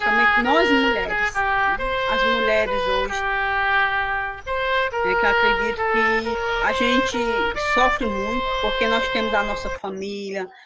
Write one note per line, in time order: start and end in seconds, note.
0.00 0.43 G#4
0.43 1.08 A#4
1.08 1.30 G#4
1.34 1.78 G4
1.78 2.65 C5
2.65 3.08 B4
3.08 4.41 G4
4.46 4.91 C5
4.92 5.77 A#4
5.77 6.21 A4
6.24 6.67 A#4
6.67 7.11 C5
7.12 7.55 A#4
7.55 7.99 D5
8.00 9.78 C5